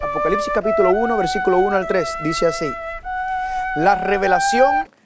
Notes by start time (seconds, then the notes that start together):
0.00 D5
0.62 E5
0.92 F#5
1.80 E5
3.02 F#5
4.22 G5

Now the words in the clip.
Apocalipsis capítulo 1, versículo 1 al 3, dice así. La revelación